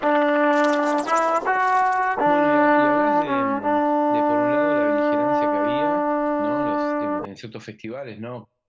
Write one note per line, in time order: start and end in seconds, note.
0.02 1.05 D4
1.05 1.42 E4
1.46 2.18 F#4
2.19 3.26 D4
3.26 3.61 C#4
3.61 7.23 D4